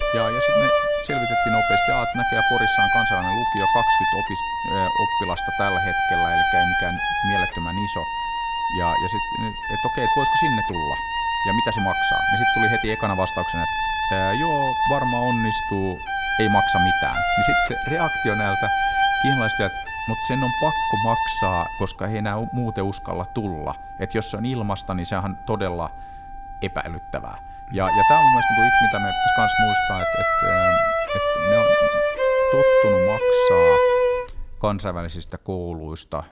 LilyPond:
\new Staff \with { instrumentName = "violin" } { \time 4/4 \tempo 4 = 56 d''4 f''4 g''4 a''4 | ais''4 g''4. gis''8 ais''4~ | ais''4 a''4 ais''4 g''4 | a''2. g''4 |
f''8 g''2 a''4.~ | a''8 g''2.~ g''8~ | g''2 a''8 g''8 fis''4 | e''4 d''4 c''4 b'4 | }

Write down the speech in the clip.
Ja, ja sitten me selvitettiin nopeasti, että näköjään Porissa on kansainvälinen lukio, 20 opis, ää, oppilasta tällä hetkellä, eli ei mikään mielettömän iso, ja, ja sitten, että okei, että voisiko sinne tulla ja mitä se maksaa. Niin sitten tuli heti ekana vastauksena, että ää, joo, varmaan onnistuu, ei maksa mitään. Niin sitten se reaktio näiltä kiinalaisista, että mutta sen on pakko maksaa, koska ei enää muuten uskalla tulla. Että jos se on ilmasta, niin sehän on todella epäilyttävää. Ja, ja tämä on mun mielestä niin yksi, mitä meidän pitäisi myös muistaa, että, että, että ne on tottunut maksaa kansainvälisistä kouluista.